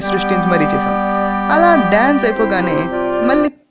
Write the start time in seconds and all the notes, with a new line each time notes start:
0.00 G3 B3 G4 D5
2.30 C3 C5
2.36 E4
2.89 F4 D5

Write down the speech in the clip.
సృష్టించి మరీ చేసాం అలా డ్యాన్స్ అయిపోగానే మళ్ళీ